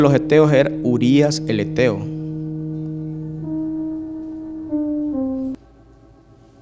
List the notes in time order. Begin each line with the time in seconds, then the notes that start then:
0.00 D#3
3.42 D#4
4.69 D4
5.12 C4